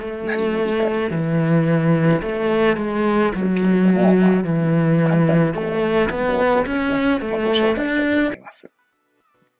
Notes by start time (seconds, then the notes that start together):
0.00 A3
1.10 E3
2.22 A3
2.76 G#3
3.34 F#3
4.43 E3
5.54 A3
6.10 B3
6.66 C#4
7.21 A3
7.76 D4